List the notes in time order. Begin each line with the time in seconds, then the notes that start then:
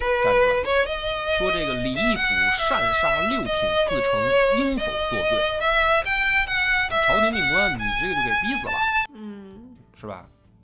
0.00 B4
0.65 C#5
0.86 D#5
1.95 E5
2.15 F#5
2.58 E5
3.45 D#5
3.87 C#5
4.77 D#5
5.60 E5
6.05 G5
6.46 F#5
6.90 E5
7.32 F#5
7.79 G#5
8.66 A5